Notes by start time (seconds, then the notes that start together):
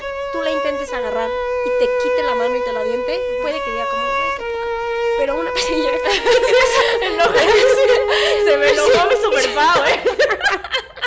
0.00 C#5
0.87 B4
3.50 C#5
4.38 A#4
5.27 B4
6.17 A#4
7.04 G#4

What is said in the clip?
tú la intentes agarrar y te quite la mano y te la aviente, puede que diga como, güey, qué poca. Pero una pasilla, se me enojó mi super pavo, ¿eh?